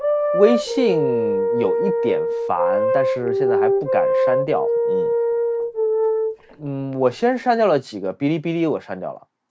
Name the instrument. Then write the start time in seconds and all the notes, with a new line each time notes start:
horn
0.00 D5
0.66 A#4
2.55 C5
3.21 G4
3.84 C5
4.49 A#4
5.74 A4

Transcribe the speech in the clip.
微信有一点烦，但是现在还不敢删掉。嗯，嗯，我先删掉了几个，哔哩哔哩我删掉了。